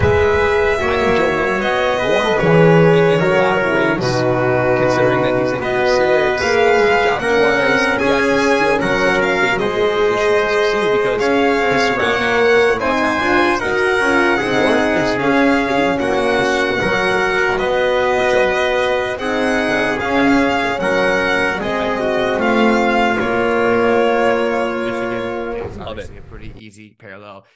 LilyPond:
<<
  \new Staff \with { instrumentName = "violin" } { \time 4/4 \tempo 4 = 75 e''2 dis''4 cis''4~ | cis''4 b'2 dis''4 | f''4 fis''4 gis''4 fis''8 f''8 | dis''2 f''4 fis''4 |
gis''4 fis''2 f''4 | fis''2 dis''2 | fis''4 f''4 fis''4 dis''4 | f''4 cis''2. | }
  \new Staff \with { instrumentName = "trumpet" } { \time 4/4 b'4 cis''4. b'4. | ais'4 fis'2 b'4~ | b'4 ais'4 gis'4 ais'4 | c''2 cis''2 |
c''4 ais'4 gis'2 | fis'4 ais'4 b'2 | gis'2 ais'4 gis'8 fis'8 | f'1 | }
  \new Staff \with { instrumentName = "horn" } { \time 4/4 gis'4 fis'4. gis'16 a'16 gis'4 | fis'8 e'8 dis'2 fis'4 | gis'4 cis'2. | gis'2. ais'4 |
dis'8 f'8 fis'8 f'8 dis'4 cis'4~ | cis'4 fis'2. | dis'4 cis'2 c'4~ | c'4 ais2. | }
  \new Staff \with { instrumentName = "double bass" } { \time 4/4 gis4 ais4 b4 e4 | fis4 b,2 b4 | ais8 gis8 ais8 c'8 cis'4 fis4 | gis2 cis'8 c'8 ais4 |
c'8 d'8 dis'8 cis'8 c'4 cis'4 | ais4 fis4 b2 | c'4 cis'4 fis4 gis4 | a4 ais2. | }
>>